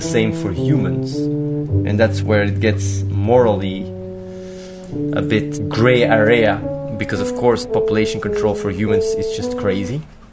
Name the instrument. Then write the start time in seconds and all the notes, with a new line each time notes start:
tuba
0.00 E3
0.56 C3
1.11 D3
1.69 G2
3.37 F#3
4.92 D3
5.99 D4
6.61 C#4
7.14 B3
7.68 A3
8.23 G#3
8.86 A3
9.39 B3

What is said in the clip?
same for humans. And that's where it gets morally a bit gray area because of course population control for humans is just crazy.